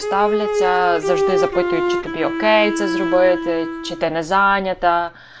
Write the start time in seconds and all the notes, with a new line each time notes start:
0.00 G#4
1.02 G4
1.52 F4
2.05 E4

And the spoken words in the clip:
ставляться, завжди запитують, чи тобі окей це зробити, чи ти не зайнята.